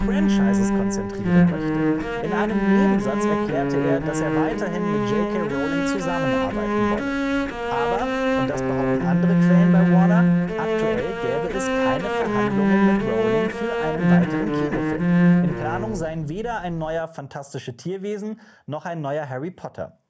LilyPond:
\new Staff \with { instrumentName = "cello" } { \time 4/4 \tempo 4 = 120 g2~ g8 f8 dis4 | ais8 gis8 g4 gis4 cis4 | dis4 gis2 cis'4 | c'4 gis4 cis'4 ais4 |
c'4 c4 f2~ | f4 a4 ais4 c'4 | ais8 gis8 g4 a4 ais4 | f8 dis8 d8 dis8 f4 ais,4 | }